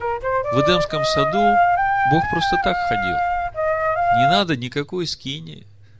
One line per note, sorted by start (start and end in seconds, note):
0.00 0.21 A#4
0.21 0.43 C5
0.43 0.87 D5
0.88 1.32 D#5
1.32 1.76 F5
1.76 2.20 G5
2.21 2.41 G#5
2.41 2.62 G5
2.62 3.51 F5
3.54 3.95 D#5
3.95 4.39 F5